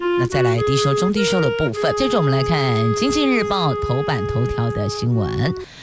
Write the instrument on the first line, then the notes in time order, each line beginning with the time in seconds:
clarinet
0.00 F4
0.29 F#4
0.55 G#4
1.14 A#4
1.73 G#4
5.07 F#4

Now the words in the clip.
那再来低收、中低收的部分。接着我们来看《经济日报》头版头条的新闻：